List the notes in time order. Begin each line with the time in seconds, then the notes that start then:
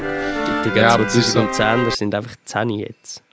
0.00 B3 D4 G4 F5
0.34 A3 A4
0.65 G3 G4 B4
1.31 C4 C5 D#5